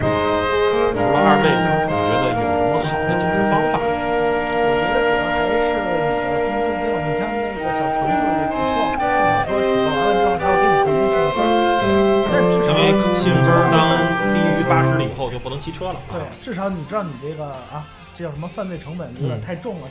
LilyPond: <<
  \new Staff \with { instrumentName = "flute" } { \time 4/4 \tempo 4 = 127 dis''2 f''4 g''4 | f''2 g''2 | f''1~ | f''1 |
g''2 gis''4 g''4 | dis''4 f''4 g''4 e''4 | f''4 e''4 d''2 | c''2 b'4 c''4 | }
  \new Staff \with { instrumentName = "oboe" } { \time 4/4 c''2 ais'2 | c''4 ais'2.~ | ais'1~ | ais'1~ |
ais'2 c''4 d''4 | c''2 d''4 c''4~ | c''2. b'4 | g'1 | }
  \new Staff \with { instrumentName = "horn" } { \time 4/4 dis'4 gis'4 d'4 dis'4~ | dis'4 d'4 dis'2 | d'1~ | d'1 |
dis'2. d'4 | g'4 gis'4 g'2 | f'4 g'4 a'4 g'8 f'8 | e'2 d'4 e'4 | }
  \new Staff \with { instrumentName = "double bass" } { \time 4/4 gis4. ais8 gis8 g8 f8 dis8 | gis4 ais4 dis8 f8 g8 dis8 | ais1~ | ais1 |
dis'4 d'4 c'4 b4 | c'2 b4 c'8 b8 | a4 g4 f4 g4 | c4 e8 f8 g4 c4 | }
>>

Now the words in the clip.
呃，我不知道二位你觉得有什么好的解决方法没有？我觉得主要还是你的公司监管。你像那个小程做的就不错嘛，至少说举报完了之后，他会给你扣一定信用分儿。对，那至少因为信用分当低于八十了以后就不能骑车了啊。对，至少你知道你这个啊，这叫什么犯罪成本有点嗯太重了。